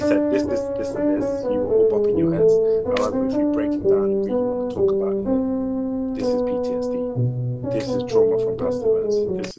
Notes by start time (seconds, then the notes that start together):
0.00 D4
0.46 C#4
0.94 D4
1.19 C#4
1.43 B3
1.68 A3
1.89 G#3
2.13 E3
2.36 A3
2.85 B3
3.11 C4
3.32 D4
3.83 G3
4.29 B3
4.76 G3
5.25 C4
6.21 B3
7.15 B2
7.63 C#4
7.87 B3
8.10 A3
8.60 B3
8.81 A3
9.02 G#3
9.27 F#3